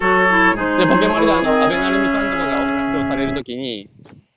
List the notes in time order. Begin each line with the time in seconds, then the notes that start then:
0.00 F#3 F#4 A4 C#5
0.30 E4
0.55 G#3 D#4 G#4 C5
0.87 F#3
1.13 E3 E4 C#5
1.42 D#3 C4 D#5
1.70 C#3 C#4 E5